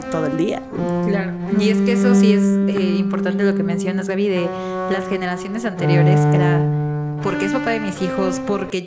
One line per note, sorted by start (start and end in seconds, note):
0.00 0.72 C4
0.77 1.46 F3
1.46 4.34 G3
4.34 5.79 F#3
5.79 7.24 D3
7.24 7.96 D4
7.97 8.69 C4